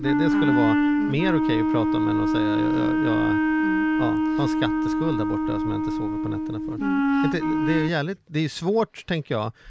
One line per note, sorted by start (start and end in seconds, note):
0.00 1.13 D4
1.14 6.77 D#4
6.77 7.34 C#4
7.36 7.89 D#4